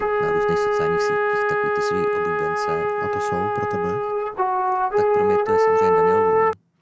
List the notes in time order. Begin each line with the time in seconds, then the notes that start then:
0.00 G#4
4.37 F#4
4.91 G#4
5.45 A4